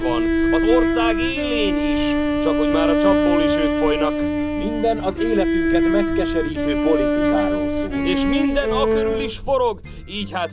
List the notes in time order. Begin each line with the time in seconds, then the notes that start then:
0.00 E4
1.35 D4
5.17 E4
6.54 D4
7.90 C#4
8.62 A3